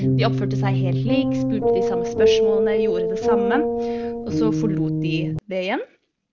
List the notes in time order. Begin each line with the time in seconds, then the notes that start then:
0.00 C3
1.07 C4
1.61 A#3
2.16 A3
3.22 A#3
4.29 D#3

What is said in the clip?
de oppførte seg helt lik, spurte de samme spørsmålene, gjorde det samme. Og så forlot de det igjen.